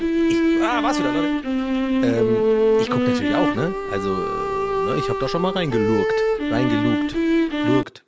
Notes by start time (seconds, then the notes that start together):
0.00 E4
0.70 D4
1.43 C4
2.15 A3
2.86 B3
3.21 D4
3.54 G4
5.70 A4
6.39 D4
7.14 E4
7.51 D4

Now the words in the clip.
ich, ah, war's wieder, Leute. Ähm, ich guck natürlich auch, ne? Also, äh, ne, ich habe da schon mal reingelurkt, reingelugt, lurkt.